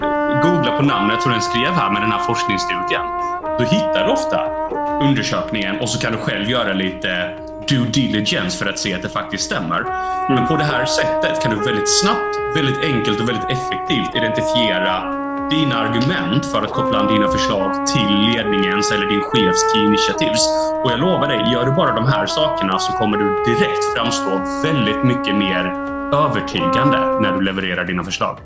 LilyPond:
\new Staff \with { instrumentName = "trombone" } { \time 4/4 \tempo 4 = 70 d'4 f'2. | dis'4. d'8 dis'2~ | dis'2.~ dis'8 fis'8~ | fis'8 dis'4 gis'2 fis'8~ |
fis'8 dis'4 cis'2 c'8~ | c'8 cis'4 gis'4 a'4 dis'8~ | dis'8 e'4~ e'16 dis'16 e'8 fis'8 gis'4 | cis'2. c'4 | }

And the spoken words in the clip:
googla på namnet som den skrev här med den här forskningsstudien. Då hittar du ofta undersökningen och så kan du själv göra lite due diligence för att se att det faktiskt stämmer. Mm. Men på det här sättet kan du väldigt snabbt, väldigt enkelt och väldigt effektivt identifiera dina argument för att koppla an dina förslag till ledningens eller din chefs key initiatives. Och jag lovar dig, gör du bara de här sakerna så kommer du direkt framstå väldigt mycket mer övertygande när du levererar dina förslag.